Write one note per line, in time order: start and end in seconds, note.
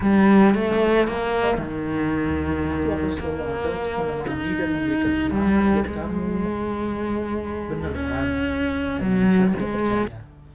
0.01 0.54 G3
0.54 1.07 A3
1.07 1.57 A#3
1.57 3.16 D#3
3.19 4.25 A#3
4.27 5.30 D#4
5.30 5.83 G3
5.86 7.94 G#3
7.94 9.00 C#4
9.00 9.53 F#3
9.59 10.08 G#3